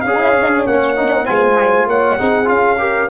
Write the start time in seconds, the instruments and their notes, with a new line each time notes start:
0.00 tuba C#4, trombone G#4, horn C#5, trumpet F5
0.66 tuba A#3, trombone C#4, trumpet F#5
0.96 trombone D#4
1.26 tuba G#3, trombone F4, horn C5, trumpet G#5
1.86 tuba A#3, horn C#5, trumpet F#5
2.18 tuba C4, trombone D#4, horn G#4
2.45 tuba C#4, trombone F4, trumpet F5
2.78 trombone G4, horn A#4